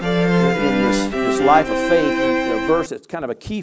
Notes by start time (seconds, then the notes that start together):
0.00 F3 A4 D5 F5
0.27 C5
0.53 G3 D4 B4
1.11 C4 G4 E5
1.38 D4 F5
1.64 E4 C5 G5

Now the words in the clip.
in, in this, this life of faith, we, a verse that's kind of a key